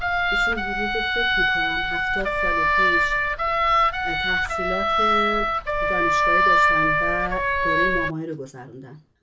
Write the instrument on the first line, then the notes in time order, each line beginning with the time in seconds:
oboe
0.00 F5
0.56 F#5
2.24 D5
3.37 E5
3.92 F#5
4.48 E5
5.65 D5
7.29 C#5